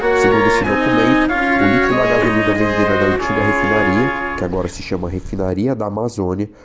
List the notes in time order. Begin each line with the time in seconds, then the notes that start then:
0.00 A#3 F#4 C#5 F#5
0.31 F4 A#5
0.63 C4 D#4 D#5 G#5
1.28 C#4 F4 C#5 F5
1.60 F#4
1.90 G#3 G#4 D#5
2.27 D#4
2.56 G#4 C5
2.87 F#4
3.18 C#3 F4 G#4 C#5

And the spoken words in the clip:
Segundo esse documento, o litro da gasolina vendida na antiga refinaria, que agora se chama Refinaria da Amazônia,